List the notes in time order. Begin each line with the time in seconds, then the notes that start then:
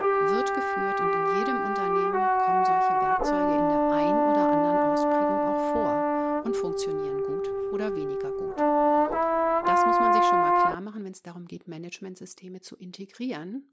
0.00 G4
2.13 F#4
3.22 D4
6.43 G4
8.56 D4
9.12 E4
9.64 F4